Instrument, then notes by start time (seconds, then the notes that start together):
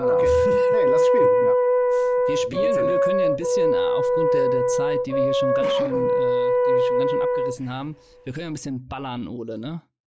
horn
0.00 B4
2.52 C#5
3.40 B4
5.09 C#5
5.90 B4